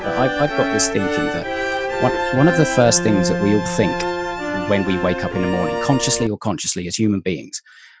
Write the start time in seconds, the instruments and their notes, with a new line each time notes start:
0.00 double bass B3, cello E4, clarinet D5, violin G5
0.23 cello D4
0.47 double bass C#4, cello A4, clarinet E5
0.95 double bass D4, clarinet D5, violin F#5
1.42 double bass E4, cello G4, clarinet C5, violin G5
1.89 double bass F4, violin A5
2.16 cello F4
2.37 double bass C4, violin G5
2.58 cello E4
2.85 double bass F3, cello F4, violin A5
3.91 double bass F4
4.37 double bass D4, clarinet D5
4.83 double bass C4, clarinet C5
5.33 double bass A#3, clarinet D5, violin A#5